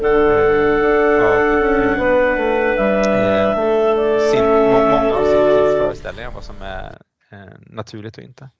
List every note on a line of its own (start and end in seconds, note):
0.00 0.79 D3
0.00 4.34 D4
0.00 1.97 A4
0.00 2.76 F#5
0.81 1.60 D4
1.60 1.97 C#4
1.97 2.36 B3
1.97 3.55 B4
2.36 2.76 A3
2.76 3.54 G3
2.76 3.94 E5
3.54 5.12 A3
3.54 5.94 A4
3.96 4.33 D5
4.33 5.13 C#4
4.33 5.12 E5
5.13 5.94 D3
5.13 5.92 F#4
5.13 5.92 D5